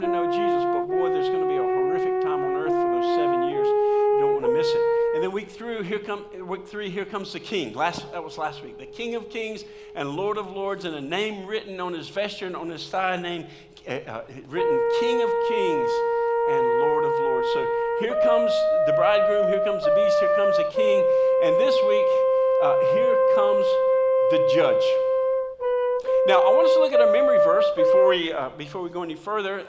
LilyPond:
\new Staff \with { instrumentName = "horn" } { \time 4/4 \tempo 4 = 68 f'4 fis'2 f'4 | gis'4 ais'4 gis'2~ | gis'1~ | gis'1~ |
gis'8 ais'2.~ ais'8~ | ais'8 dis''2 d''4 c''8~ | c''1~ | c''4 b'8 c''4 d''4 c''8 | }